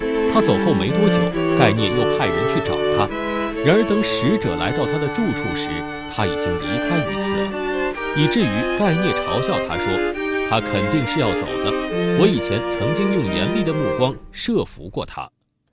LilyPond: <<
  \new Staff \with { instrumentName = "violin" } { \time 4/4 \tempo 4 = 136 a'2 d''4 cis''4 | d''4 e''4 d''4 e''4 | cis''2 fis''2~ | fis''2. g''4 |
ais''4 a''4 g''4 gis''4 | g''4 dis''4 f''4 g''4 | f''2 dis''2 | d''2 dis''4 c''4 | }
  \new Staff \with { instrumentName = "violin" } { \time 4/4 e'2 a'4 g'4 | a'2. b'4 | a'1~ | a'2 d''2~ |
d''4. c''8 ais'4 dis''4 | d''4. c''8 ais'8 gis'8 g'4 | c''4 ais'8 gis'8 g'4 a'4 | ais'1 | }
  \new Staff \with { instrumentName = "viola" } { \time 4/4 c'4 cis'4 d'4 e'4 | fis'4 g'4 fis'4 e'4~ | e'2 d'2~ | d'2 a'4 d'4 |
g'4 fis'4 g'8 f'8 dis'8 f'8 | g'2 f'4 dis'4~ | dis'4 d'4 dis'4 f'4~ | f'2 dis'8 f'8 g'4 | }
  \new Staff \with { instrumentName = "cello" } { \time 4/4 a4 g4 f4 e4 | d4 cis4 d4 gis4 | a4 a,4 d2~ | d2 d'4 ais8 a8 |
g4 d'4 dis'8 d'8 c'4 | b4 c'4 d'4 dis'4 | gis4 ais4 c'4 f4 | ais4 gis4 g4 dis4 | }
>>